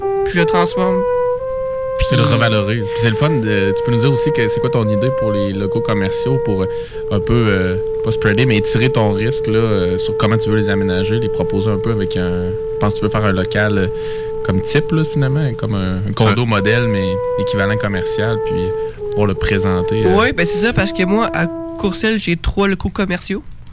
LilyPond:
\new Staff \with { instrumentName = "horn" } { \time 4/4 \tempo 4 = 87 g'8 a'8 b'4 c''2 | ais'8 a'8 ais'2 c''4 | ais'2 a'2~ | a'1~ |
a'1~ | a'1 | b'2 a'4. gis'8 | a'4. gis'8 e'2 | }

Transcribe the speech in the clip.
Puis je le transforme. Puis Tu le revalorises. Puis c'est le fun. de- tu peux nous dire aussi que c'est quoi ton idée pour les locaux commerciaux pour un peu, euh, pas spreader, mais étirer ton risque là, euh, sur comment tu veux les aménager, les proposer un peu avec un. Je pense que tu veux faire un local euh, comme type, là, finalement, comme un, un condo modèle, mais équivalent commercial, puis pouvoir le présenter. euh, Oui, ben c'est ça, parce que moi, à Courcelles, j'ai trois locaux commerciaux.